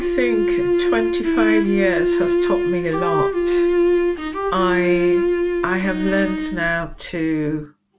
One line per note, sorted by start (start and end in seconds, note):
0.00 1.24 F4
1.24 1.65 E4
1.65 2.90 F4
2.92 3.33 G4
3.33 4.16 F4
4.17 4.34 D#4
4.34 4.54 G4
4.56 5.81 F4
5.83 6.66 D#4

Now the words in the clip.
think 25 years has taught me a lot i i have learned now to